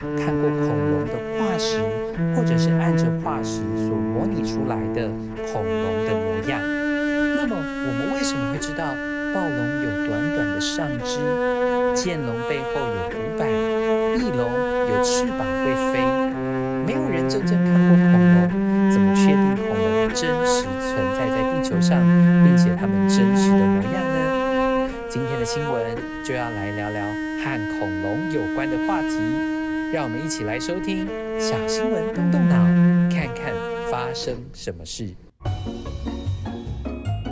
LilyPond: \new Staff \with { instrumentName = "cello" } { \time 4/4 \tempo 4 = 56 d4 a4 e4 a,4~ | a,4 a4 d'4 cis'4 | d'2~ d'16 b4 ais8.~ | ais16 a4 b4 c'4 c8.~ |
c16 f4 g4 a8 b8 c'8.~ | c'16 f4 g4 c'4 ais8.~ | ais16 dis'2.~ dis'8.~ | dis'4 a4 f4 ais4 | }